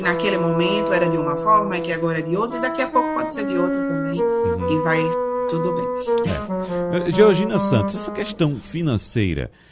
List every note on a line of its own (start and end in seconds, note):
0.00 2.49 E3
2.49 2.90 E4
2.91 3.33 D#4
3.33 4.15 C#4
4.15 4.57 A#3
4.58 6.05 B3
6.05 6.26 A#3
6.27 6.47 G#3
6.47 6.67 F#3
6.67 7.09 F3
7.10 7.51 F#3
7.51 7.92 G3
7.92 8.34 G#3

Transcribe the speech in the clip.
naquele momento era de uma forma, que agora é de outra, e daqui a pouco pode ser de outra também, uhum. e vai tudo bem. É. Eh, Georgina Santos, essa questão financeira,